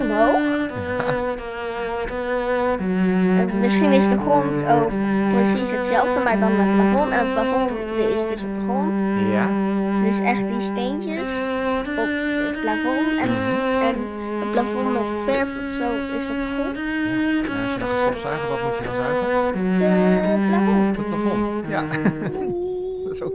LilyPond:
\new Staff \with { instrumentName = "cello" } { \time 4/4 \tempo 4 = 86 d'4 b4 ais4 b4 | fis4 g4 d4 g4 | b4 g4 c'4 a4 | g1 |
c'4 d'4 dis'4 c'4 | gis2 cis'2 | dis'4 cis'8 b8 ais4 b4 | fis4 g4 gis4 dis4 | }